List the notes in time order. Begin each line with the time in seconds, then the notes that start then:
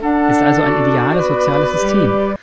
0.00 D4 A4 F#5
0.61 F#4 D5
1.18 B3 B4
1.75 G3 G4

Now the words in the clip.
ist also ein ideales soziales System,